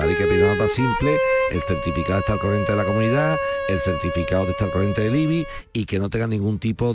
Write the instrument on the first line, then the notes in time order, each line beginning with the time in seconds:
violin
0.00 G#4
0.76 A#4
1.00 C5
1.54 C#5